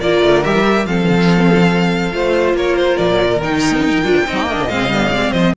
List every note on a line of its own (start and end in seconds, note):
0.00 0.21 A#3
0.00 0.44 F4
0.00 0.87 A#4
0.00 0.43 D5
0.21 0.43 A3
0.44 0.85 G3
0.44 0.86 G4
0.44 0.86 E5
0.85 2.12 F3
0.85 2.11 C4
0.85 2.14 A4
0.85 2.56 F5
2.11 2.53 A3
2.11 3.39 F4
2.11 2.56 C5
2.53 2.96 A#3
2.53 4.26 A#4
2.53 2.76 C#5
2.76 2.97 C5
2.97 3.40 A#2
2.97 3.39 D5
3.40 3.83 D#3
3.40 4.03 D#4
3.40 4.68 G5
3.83 4.04 D#4
4.03 4.26 D4
4.03 4.24 F4
4.26 4.46 C4
4.26 4.49 D#4
4.26 5.11 D#5
4.46 4.67 A#3
4.46 4.70 D4
4.68 4.88 G#3
4.68 4.91 C4
4.68 5.32 F5
4.88 5.09 G3
4.88 5.12 B3
5.10 5.32 G#3
5.10 5.54 C4
5.10 5.31 D5
5.31 5.54 F3
5.31 5.52 C5
5.31 5.54 D#5